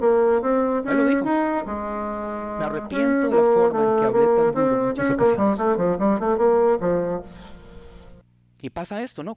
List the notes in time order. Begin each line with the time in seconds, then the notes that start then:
0.00 A#3
0.41 C4
0.84 C#4
1.23 D#4
1.66 G#3
2.90 C#4
3.30 A#3
3.71 A3
4.12 A#3
4.54 C4
4.97 C#4
5.17 A#3
5.36 G3
5.57 A3
5.77 F3
5.99 G3
6.19 A3
6.37 A#3
6.80 F3